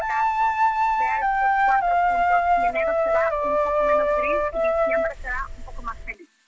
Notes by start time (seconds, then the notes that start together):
0.00 A5
1.21 G5
1.80 F5
2.72 E5
3.30 D5
4.52 E5